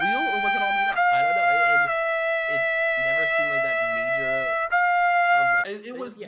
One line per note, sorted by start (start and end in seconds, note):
0.00 0.94 G5
0.95 1.87 F5
1.87 4.69 E5
4.70 5.64 F5